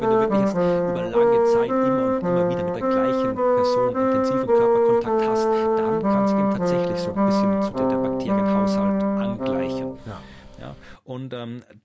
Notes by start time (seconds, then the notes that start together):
0.00 A3
0.29 G3
0.53 F3
1.12 A#3
1.67 C4
2.21 F3
2.79 C4
3.35 B3
3.93 C4
4.46 A#3
5.05 A3
6.01 G3
6.57 F3
7.14 G3
7.72 C3
8.26 G3
9.37 C3